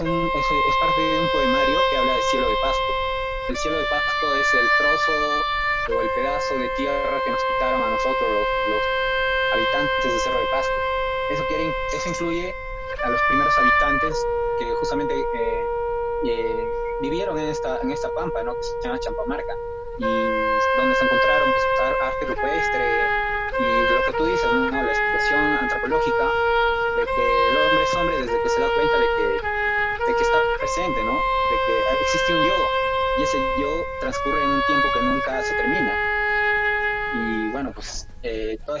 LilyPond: \new Staff \with { instrumentName = "oboe" } { \time 4/4 \tempo 4 = 51 c''2. d''4~ | d''4 c''2.~ | c''2. d''4 | ais'1~ |
ais'4 c''2 gis'4 | c''8 ais'8 gis'4 ais'4 c''4 | ais'4 gis'8 ais'8 c''2~ | c''4 cis''4 gis'2 | }